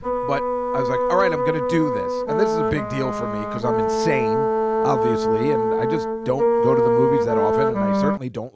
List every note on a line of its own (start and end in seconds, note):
0.02 2.26 B3
2.26 2.71 A3
2.75 3.61 G#3
3.61 6.34 A3
6.37 7.26 A#3
7.26 7.71 A3
7.73 8.17 G3